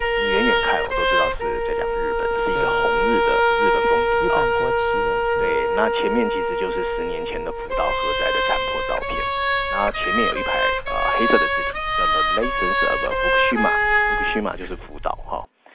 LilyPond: \new Staff \with { instrumentName = "oboe" } { \time 4/4 \tempo 4 = 133 ais'2 c''4 ais'4~ | ais'1~ | ais'1~ | ais'1~ |
ais'4 c''2. | cis''2 dis''4 c''4 | cis''2 dis''4. cis''8~ | cis''4 c''4 gis'2 | }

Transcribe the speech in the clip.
你远远看我都知道是在讲日本，是一个红日的日本封底，日本国旗的。对，那前面其实就是十年前的福岛核灾的残破照片，然后前面有一排呃黑色的字体，叫 The Lessons of Fukushima，Fukushima 就是福岛哈。